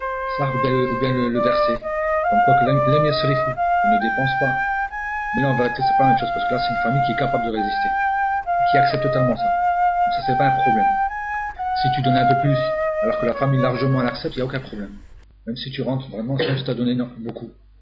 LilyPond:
\new Staff \with { instrumentName = "flute" } { \time 4/4 \tempo 4 = 135 c''2. d''4 | dis''4 f''4 d''4 dis''4 | f''4 g''2 gis''4~ | gis''4 g''4 f''2~ |
f''4 g''2 f''4 | dis''4 f''2 g''4~ | g''4 gis''4 fis''4 f''4 | dis''2 cis''2 | }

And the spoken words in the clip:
ça, ou bien, le, ou verset, comme quoi que l'homme yasrifu, il ne dépense pas. Mais là en vérité c'est pas la même chose parce que là c'est une famille qui est capable de résister qui accepte totalement ça. Donc ça, c'est pas un problème. Si tu donnes un peu plus, alors que la famille largement l'accepte, il n'y a aucun problème. Même si tu rentres vraiment, si tu as donné beaucoup.